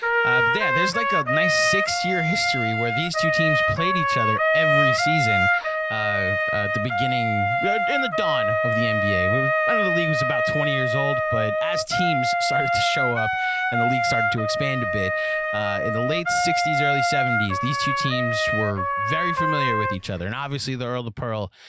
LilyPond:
\new Staff \with { instrumentName = "trumpet" } { \time 4/4 \tempo 4 = 96 ais'4 c''8 cis''8 dis''4 f''4~ | f''4 dis''4 cis''4 dis''4 | f''4 dis''2 f''4~ | f''4 dis''2.~ |
dis''2. f''4~ | f''4 fis''4 f''4 dis''4~ | dis''2 f''2 | cis''4 dis''4 cis''4 c''4 | }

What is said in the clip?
Uh, but yeah, there's like a nice six year history where these two teams played each other every season uh, at the beginning, uh, in the dawn of the NBA. I know the league was about 20 years old, but as teams started to show up and the league started to expand a bit, uh, in the late 60s, early 70s, these two teams were very familiar with each other. And obviously, the Earl the Pearl